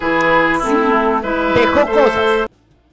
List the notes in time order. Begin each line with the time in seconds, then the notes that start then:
0.00 E3 E4 G#4 B4
0.58 C4 E4 A4
0.65 A3
1.22 G#3 E4 B4 E5
1.86 A3 A4 C5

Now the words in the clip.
sí, dejó cosas.